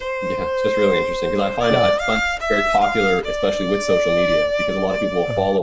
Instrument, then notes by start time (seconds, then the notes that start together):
violin
0.00 C5
1.60 D5
1.99 F5
2.40 E5
2.81 F5
3.24 D5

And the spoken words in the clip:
yeah, it's just really interesting because I find yeah. I find it very popular, especially with social media, because a lot of people will uh-huh. follow